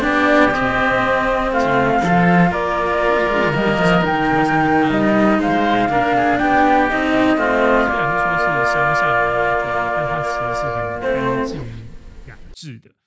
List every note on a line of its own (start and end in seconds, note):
0.00 0.54 B3
0.00 0.50 D4
0.00 1.51 G4
0.00 0.51 D5
0.51 2.01 C4
0.51 1.51 C4
0.51 1.51 D#5
1.51 2.01 A3
1.51 2.01 F4
1.51 2.52 F5
2.02 2.51 F3
2.02 3.52 F4
2.02 2.50 A4
2.50 3.26 A#3
2.50 5.38 A#4
2.50 3.52 D5
3.28 3.53 G#3
3.52 3.77 G3
3.52 4.01 A#3
3.52 4.04 D#5
3.77 4.02 F3
4.01 4.90 D#3
4.01 5.88 D#4
4.01 4.90 G5
4.90 5.38 G3
4.90 5.40 D#5
5.38 5.88 G#3
5.38 5.89 C5
5.38 6.38 F5
5.89 6.39 A#3
5.89 6.89 D4
5.89 6.15 A#4
6.16 6.38 G#4
6.38 6.91 B3
6.38 7.37 G4
6.38 6.88 G5
6.89 7.37 C4
6.89 7.37 D#4
6.89 7.88 D#5
7.37 7.87 A3
7.37 7.87 C4
7.37 11.49 F4
7.88 11.01 A#3
7.88 11.02 A#3
7.88 11.00 D5
11.01 11.54 A3
11.01 11.52 C4
11.01 11.51 C5